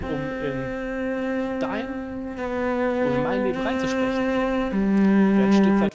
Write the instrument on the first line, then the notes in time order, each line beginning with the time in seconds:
cello
0.02 C4
2.37 B3
3.54 C4
4.71 G3